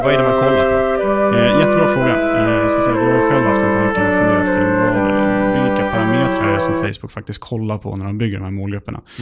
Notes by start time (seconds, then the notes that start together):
0.00 C4 G4 C5 E5
0.97 G3 B4 D5
1.50 F4
1.97 G#3 E4 E5
2.45 D5
2.94 A3 A4 C5
3.43 G3
3.93 F#3 D4 D5
4.45 C5
4.92 G3 G4 B4
5.91 F#3 E4 C#5
6.39 E3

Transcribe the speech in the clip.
Vad är det man kollar på? Jättebra fråga. Jag ska säga att jag har själv haft den tanken och funderat kring vad eller vilka parametrar är det som Facebook faktiskt kollar på när de bygger de här målgrupperna.